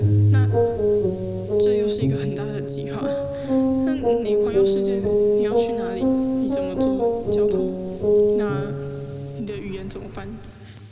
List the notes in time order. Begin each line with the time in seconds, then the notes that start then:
0.00 G#2
0.53 A#3
0.77 G#3
1.01 F#3
1.48 G#3
2.01 C#3
3.01 C#4
3.47 C4
4.02 A#3
4.23 G#3
4.52 G3
5.03 G#3
5.50 A#3
6.00 C4
6.49 C#4
6.77 C4
6.99 A#3
7.26 G#3
7.50 F#3
8.01 G#3
8.48 C#3